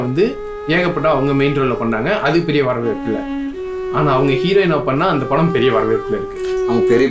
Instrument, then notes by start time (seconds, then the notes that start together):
viola
0.00 G#4
2.82 C#4
3.53 F#4
4.96 G4
6.35 F#4